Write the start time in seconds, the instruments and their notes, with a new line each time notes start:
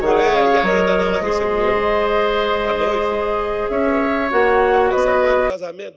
0.00 bassoon D#3, clarinet G#4, oboe C#5, flute F#5
0.32 bassoon C#3, flute F5
0.62 bassoon F#3, clarinet A#4, flute D#5
1.21 bassoon G#3, clarinet G#4, oboe C5
3.68 bassoon C#4, oboe C#5, flute E5
4.30 bassoon A#3, clarinet F#4, flute F#5
4.90 bassoon B3, oboe B4, flute D#5